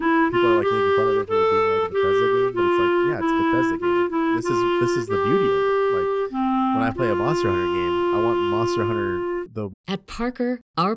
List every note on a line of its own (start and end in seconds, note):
0.00 0.31 E4
0.31 0.61 F4
0.61 1.25 G4
1.27 1.90 A4
1.91 2.52 G4
2.52 3.16 F4
3.17 3.78 E4
3.78 4.09 F4
4.09 4.40 E4
4.42 5.05 F4
5.07 6.30 G4
6.30 6.93 C4
6.95 9.46 F4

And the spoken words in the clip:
people are like making fun of it for being like a Bethesda game, but it's like, yeah, it's a Bethesda game. Like this is this is the beauty of it. Like when I play a Monster Hunter game, I want Monster Hunter the At Parker, our